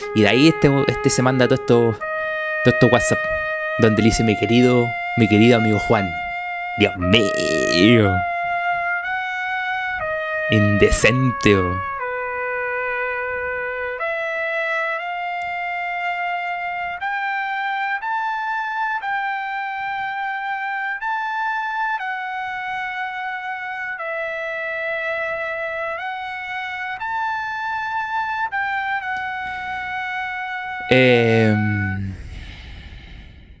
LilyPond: \new Staff \with { instrumentName = "trumpet" } { \time 4/4 \tempo 4 = 60 gis'2 dis''2 | f''2. dis''4 | f''4 fis''4 dis''4 cis''4 | b'2 e''4 f''4~ |
f''4 g''4 a''4 g''4~ | g''4 a''4 fis''2 | e''2 fis''4 a''4~ | a''8 g''8 fis''2. | }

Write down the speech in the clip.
Y de ahí este, este se manda todo esto, todo esto WhatsApp. Donde le dice mi querido, mi querido amigo Juan. Dios mío. Indecente. Em,